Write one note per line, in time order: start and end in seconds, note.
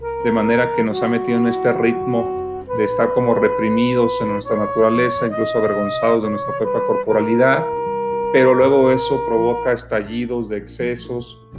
0.00 0.87 A#4
0.87 2.63 F#4
2.67 4.43 B4
4.43 5.29 C#5
5.29 6.18 D#5
6.20 6.61 C#5
6.61 7.05 B4
7.05 9.70 A#4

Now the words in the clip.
de manera que nos ha metido en este ritmo de estar como reprimidos en nuestra naturaleza, incluso avergonzados de nuestra propia corporalidad, pero luego eso provoca estallidos de excesos,